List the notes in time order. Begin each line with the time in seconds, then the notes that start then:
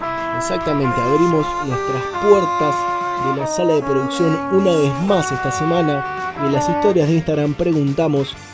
0.00 E4
0.82 F4
1.71 G4
2.13 F4
3.38 D#4
3.80 C#4
5.08 F#4
6.36 E4
6.52 D4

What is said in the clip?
Exactamente, abrimos nuestras puertas de la sala de producción una vez más esta semana y en las historias de Instagram preguntamos